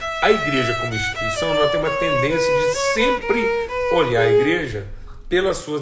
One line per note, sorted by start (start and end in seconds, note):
0.00 0.91 E5
0.91 1.14 F#5
1.15 1.36 E5
1.36 1.82 D5
1.85 2.29 C#5
2.29 2.74 B4
2.74 2.97 C#5
2.97 3.20 B4
3.21 3.67 A#4
3.68 4.14 B4
4.15 4.61 G#4